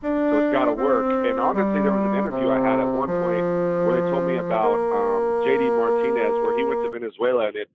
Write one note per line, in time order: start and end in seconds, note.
0.02 0.76 D4
0.76 1.53 C4
1.53 2.29 G3
2.29 3.06 C3
3.06 4.60 F3
4.61 6.92 A#3